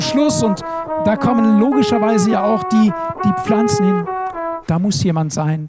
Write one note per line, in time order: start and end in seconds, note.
0.00 0.58 D#4
0.58 0.86 E4
0.86 1.14 D#4
1.14 1.71 C#4
1.71 2.28 G#4
2.28 2.86 F#4
2.87 3.16 E4
3.18 3.46 F#4
3.46 4.04 G#4
4.05 4.33 F#4
4.33 4.62 E4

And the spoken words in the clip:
Schluss, und da kommen logischerweise ja auch die, die Pflanzen hin. Da muss jemand sein,